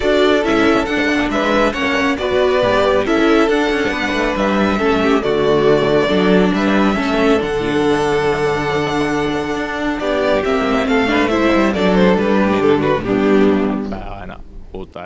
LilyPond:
<<
  \new Staff \with { instrumentName = "violin" } { \time 4/4 \tempo 4 = 138 d''4 e''4 fis''4 e''4 | fis''4 d''2 e''4 | fis''2 e''2 | d''2. e''4~ |
e''4 fis''2.~ | fis''2. d''4 | e''4 f''4 e''4 d''8 c''8 | b'4 a'8 b'8 g'2 | }
  \new Staff \with { instrumentName = "violin" } { \time 4/4 a'2. b'4 | cis''4 b'2 a'4~ | a'4 b'2 a'8 g'8 | fis'2 a'4 b'4 |
a'1~ | a'2. g'4~ | g'4 a'8 b'8 c''4 a'4~ | a'8 g'4 fis'8 d'2 | }
  \new Staff \with { instrumentName = "viola" } { \time 4/4 fis'4 e'4 d'2 | cis'4 fis'4 g'4 e'4 | d'2. cis'4 | a2 d'2 |
cis'4 d'2.~ | d'1 | c'4. d'8 e'4 d'4~ | d'2 b2 | }
  \new Staff \with { instrumentName = "cello" } { \time 4/4 d'4 cis'4 d'4 gis4 | ais4 b2 cis'4 | d'8 cis'8 b8 a8 g4 a4 | d2 fis4 g4 |
a4 d2.~ | d2 d'4 b4 | ais4 a4. g8 fis4 | g4 d4 g2 | }
>>